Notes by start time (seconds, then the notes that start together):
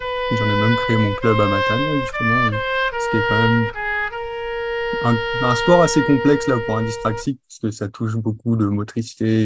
0.00 B4
1.21 C5
2.13 D5
2.51 C5
2.92 A#4
3.74 G#4
4.11 A#4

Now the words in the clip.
J'en ai même créé mon club à Matane, justement, ce qui est quand même un, sport assez complexe là pour un dyspraxique parce que ça touche beaucoup de motricité.